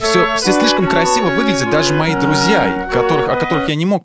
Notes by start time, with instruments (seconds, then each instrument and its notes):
0.00 bassoon A3, clarinet A4, oboe C#5, flute E5
0.41 bassoon D4, clarinet F#4, oboe B4, flute F#5
0.60 flute G#5
0.80 bassoon C#4, oboe C#5, flute A5
1.01 bassoon B3
1.23 bassoon C#4, flute G#5
1.62 bassoon C#3, clarinet F4
1.83 oboe B4
2.03 bassoon F#3, clarinet C#4, oboe A#4, flute F#5
2.85 bassoon A#3, clarinet F#4, oboe C#5
3.29 bassoon B3, clarinet B4, oboe D#5
3.49 bassoon C#4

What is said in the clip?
все, все слишком красиво выглядят, даже мои друзья, и которых, о которых я не мог